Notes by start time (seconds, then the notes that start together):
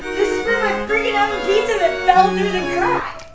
0.00 D#4 F#4 A#4 F#5
0.45 G#3 G#4 C5
0.87 C#4 C#5 F5
1.30 B3
1.70 A#3 F#4
1.77 F#5
2.15 F#3 G#5
2.39 D#5
2.58 C#3 F4 C#5
2.82 B4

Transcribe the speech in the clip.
This is for my freaking oven pizza that fell through the crack.